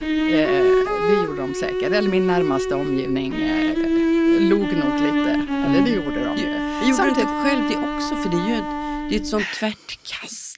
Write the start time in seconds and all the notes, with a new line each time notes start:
0.01 D#4
0.44 F#4
0.85 G#4
1.27 F#4
3.31 D#4
3.74 E4
4.60 D4
5.47 C#4
5.88 D4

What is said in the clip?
Eh, det gjorde de säkert. Eller min närmaste omgivning eh, log nog lite. Eller det gjorde de ju. Gjorde du inte Samtidigt- själv det också? För det är ju det är ett sånt tvärtkast.